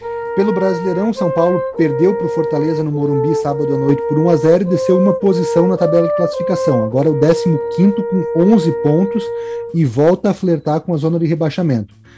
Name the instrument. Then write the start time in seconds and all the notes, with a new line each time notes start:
horn
0.01 A#4
1.15 C5
1.74 A#4
2.91 A4
3.46 A#4
4.64 C5
5.20 A#4
5.77 D5
6.32 C5
6.91 A#4